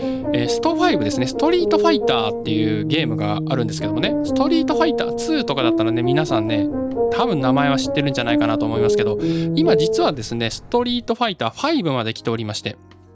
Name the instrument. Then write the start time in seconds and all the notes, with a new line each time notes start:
tuba
0.00 C4
0.24 D4
0.45 A#3
0.66 D#4
0.91 D4
1.11 C4
1.35 A#3
1.59 G#3
2.00 A#3
2.44 D#3
3.80 D#4
4.04 D4
4.27 C4
4.70 A#3
5.60 E4
6.03 F4
6.29 E4
6.47 D4
6.72 C4
6.95 A#3
7.39 C4
7.84 C#4
8.27 D4
8.73 G#3
9.19 E3
9.64 A3